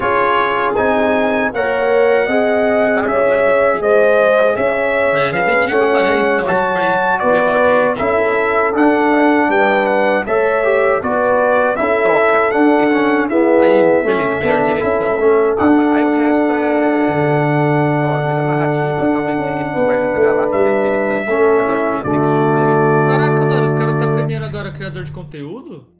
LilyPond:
<<
  \new Staff \with { instrumentName = "trumpet" } { \time 4/4 \tempo 4 = 79 cis''4 gis''4 fis''2 | e''4 dis''4 e''4 f''8 fis''8~ | fis''8 a''4 d''4 e''4 fis''8~ | fis''8 g''8 fis''8 e''4 d''4 e''8~ |
e''8 fis''4 e''2~ e''8~ | e''8 fis''2.~ fis''8~ | fis''2. e''4~ | e''4 d''2. | }
  \new Staff \with { instrumentName = "horn" } { \time 4/4 gis'2 cis''4 dis''4 | cis''4 c''4 cis''4 b'8 cis''8~ | cis''4. b'4 a'4.~ | a'8 b'4 cis''4 b'4 a'8~ |
a'4. gis'4 a'4.~ | a'1~ | a'2 b'2 | a'8 e'8 fis'2. | }
  \new Staff \with { instrumentName = "trombone" } { \time 4/4 f'4 dis'4 ais'4 gis'4~ | gis'2.~ gis'8 cis'8~ | cis'8 fis'2 e'4 d'8~ | d'4. a'8 g'8 fis'4 e'8~ |
e'8 d'8 cis'8 b4 cis'8 d'8 e'8 | cis'8 d'2.~ d'8~ | d'1 | cis'4 a2. | }
  \new Staff \with { instrumentName = "tuba" } { \time 4/4 cis'4 c'4 ais4 c'4 | cis'4 gis4 cis'4. a8 | gis8 fis4 b4 cis'4 d'8~ | d'8 g4 a4 b4 cis'8~ |
cis'8 d'4 e'4 a8 b8 cis'8 | a8 d'2 d4.~ | d4 d'8 cis'8 b8 a8 g4 | a4 d2. | }
>>